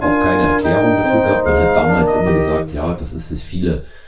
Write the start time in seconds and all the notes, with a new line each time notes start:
0.00 D4 F4 A#4 G#5
0.62 D#4 G5
0.80 D4
1.02 C4 C5
1.24 A#3
1.43 G#3 F5
1.82 A#3 D4 A#4
2.06 D#5
2.25 D#3 G4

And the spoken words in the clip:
auch keine Erklärung dafür gehabt. Man hat damals immer gesagt, ja, das ist es viele